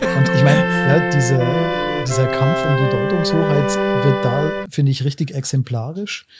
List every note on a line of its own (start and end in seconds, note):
0.00 1.39 F3
0.00 0.69 C4
0.00 1.39 A4
0.00 1.37 C5
0.69 2.07 F4
1.37 1.73 E3
1.37 2.08 B4
1.37 2.06 D5
1.73 2.08 D3
2.08 2.77 C3
2.08 4.66 G4
2.08 3.28 C5
2.08 2.77 E5
2.77 4.66 G3
2.77 4.66 D5
3.28 4.66 B4